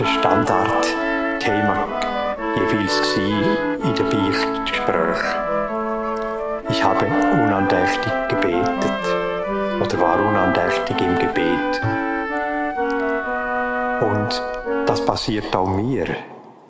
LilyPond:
<<
  \new Staff \with { instrumentName = "flute" } { \time 4/4 \tempo 4 = 127 a'8 b'8 cis''8 d''8 e''4 fis''4 | e''8 d''8 cis''4 b'2 | a'2 b'4 d''4 | cis''4. d''8 e''4 f''4 |
g''4 e''4 f''8 e''8 d''4~ | d''4 c''4 e''4 fis''4 | g''2 fis''4. e''8 | dis''2. cis''4 | }
  \new Staff \with { instrumentName = "oboe" } { \time 4/4 e'4 a'2. | b'4 a'2 gis'4 | e'1~ | e'2 a'2 |
g'2 c''2 | b'4 g'2 a'4 | b'4 a'2 fis'4~ | fis'1 | }
  \new Staff \with { instrumentName = "clarinet" } { \time 4/4 cis'8 d'8 e'2 d'4 | b4 e'4 fis'4 e'8 d'8 | cis'2 b8 a8 b8 gis8 | a2 e'4 d'4~ |
d'4 c'8 d'8 c'4 a'4 | g'8 f'8 e'4. g'8 c'4 | d'4 e'4 d'4 cis'4 | b2. cis'4 | }
  \new Staff \with { instrumentName = "bassoon" } { \time 4/4 a4. b8 cis'4 d'4 | gis4 a4 d4 e4 | a,2 gis8 fis8 gis8 e8 | a2 cis'4 d'4 |
b4 c'8 b8 a8 g8 f4 | g4 c4 c'8 b8 a4 | b4 cis'4 d'4 ais4 | b2. ais4 | }
>>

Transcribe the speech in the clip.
ein Standardthema jeweils in den Beichtgesprächen. Ich habe unandächtig gebetet oder war unandächtig im Gebet. Und das passiert auch mir,